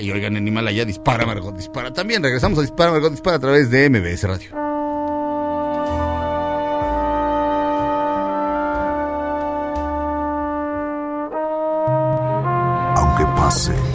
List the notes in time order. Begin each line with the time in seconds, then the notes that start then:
0.00 D#4
4.52 D4
11.32 D#4
12.43 F4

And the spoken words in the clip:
y oigan en Himalaya Dispara Margot Dispara también regresamos a Dispara Margot Dispara a través de MBS Radio Aunque pase